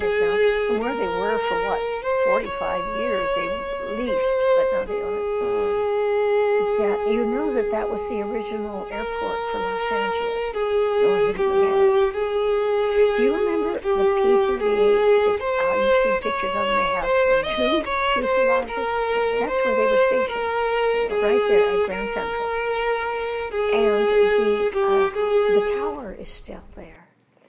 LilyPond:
\new Staff \with { instrumentName = "violin" } { \time 4/4 \tempo 4 = 74 gis'4 ais'4. c''8 cis''4~ | cis''4 c''4 gis'2~ | gis'2. ais'4~ | ais'4 gis'4 g'4 gis'4~ |
gis'4 g'4 gis'4 c''4 | cis''4 c''8 dis''8 cis''8 c''8 ais'4 | c''4 ais'4 gis'4 ais'4~ | ais'4 gis'4. g'8 gis'4 | }